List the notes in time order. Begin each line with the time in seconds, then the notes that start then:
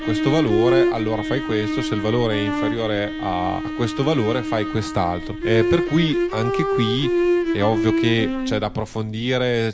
0.00 D#4
0.48 F4
0.94 D#4
2.30 D4
2.78 D#4
5.41 F4
5.87 D#4
6.12 F4
6.29 G4
7.02 F4
7.45 E4
7.59 D4
7.73 E4
8.16 C4